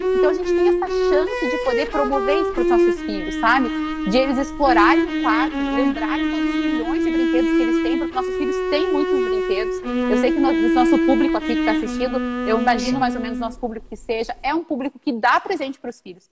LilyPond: \new Staff \with { instrumentName = "viola" } { \time 4/4 \tempo 4 = 142 fis'4 f'4 fis'4 b'4 | ais'8 gis'8 g'4 f'4 dis'4~ | dis'2. e'4 | dis'4 cis'4 dis'2~ |
dis'16 e'2. fis'8.~ | fis'2.~ fis'16 b8.~ | b16 e'2~ e'8. dis'4 | b1 | }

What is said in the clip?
Então, a gente tem essa chance de poder promover isso para os nossos filhos, sabe? De eles explorarem o quarto, lembrarem todos os milhões de brinquedos que eles têm, porque nossos filhos têm muitos brinquedos. Eu sei que no, nosso público aqui que está assistindo, eu imagino mais ou menos nosso público que seja, é um público que dá presente para os filhos.